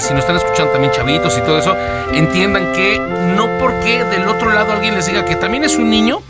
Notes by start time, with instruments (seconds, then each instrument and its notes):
0.00 tuba A3, trombone A4, horn C5, trumpet F5
1.03 tuba B3, trombone G4, horn D5
2.06 tuba C4, horn C5, trumpet E5
3.05 tuba F3, trombone A4, trumpet F5
5.10 tuba F4
5.60 tuba D#4, trombone G4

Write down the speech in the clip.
si nos están escuchando también chavitos y todo eso, entiendan que no porque del otro lado alguien les diga que también es un niño,